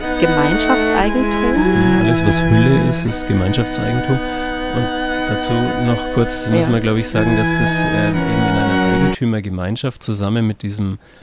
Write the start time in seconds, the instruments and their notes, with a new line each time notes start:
0.00 cello B3, viola D#4, violin B4 F#5
0.52 cello A3
1.01 cello G#3, viola E4, violin G#5
1.56 cello F#3
2.03 cello E3
3.06 cello B3, viola D#4, violin F#5
7.12 cello E3, viola E4, violin G#5
7.64 viola D#4
8.13 viola C#4, violin A#4 F#5
8.65 cello F#3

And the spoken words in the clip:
Gemeinschaftseigentum. Hm, Alles, was Hülle ist, ist Gemeinschaftseigentum. Und dazu noch kurz muss Ja. man, glaube ich, sagen, dass das ähm, eben in einer Eigentümergemeinschaft zusammen mit diesem